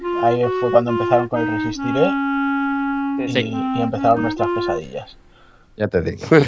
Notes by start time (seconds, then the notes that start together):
0.00 F4
0.39 F#4
0.84 F4
1.31 D#4
1.74 C#4
3.48 C4
3.92 C#4
4.12 D#4
4.36 F4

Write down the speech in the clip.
Ahí fue cuando empezaron con el Resistiré Sí, sí. y, y empezaron nuestras pesadillas. Ya te digo.